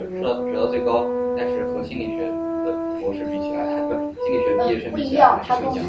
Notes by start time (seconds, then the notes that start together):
0.00 F#3
0.26 B3
1.94 E4
3.06 D4
4.16 B4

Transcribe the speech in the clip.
学到学到最高，但是和心理学的博士比起来，心理学毕业生不一样，他跟